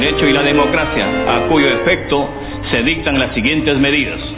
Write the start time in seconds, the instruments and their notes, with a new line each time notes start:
0.00 cello D#3, viola D#4, violin G4 D#5
0.48 cello C4, violin A4
0.75 cello A#3, violin A#4
1.00 cello A3, viola C4, violin C5 F5
1.25 viola F4, violin D#5
1.51 cello A#3, violin A#4 C#5